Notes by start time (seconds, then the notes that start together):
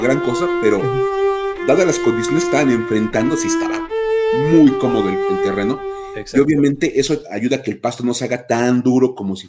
0.00 F4
0.78 G4
1.57 F4
3.13 E4
3.89 A4
4.66 G4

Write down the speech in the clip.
gran cosa, pero dadas las condiciones que estaban enfrentando, sí estaba muy cómodo el, terreno. Y obviamente eso ayuda a que el pasto no se haga tan duro como si